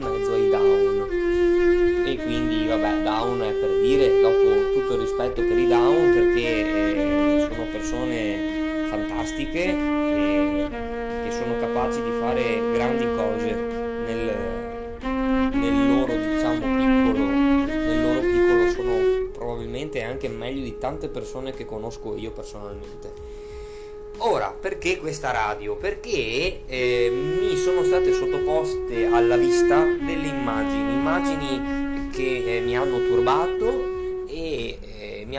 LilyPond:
\new Staff \with { instrumentName = "viola" } { \time 4/4 \tempo 4 = 56 g'4 f'4 dis'4 g'4~ | g'4 f'4 dis'8 d'8 dis'4~ | dis'4 d'4 ais2~ | ais2 c'8 cis'8 dis'8 c'8 |
cis'8 dis'8 f'8 fis'8 gis'2~ | gis'1~ | gis'4 fis'2 f'4 | cis'2 fis'2 | }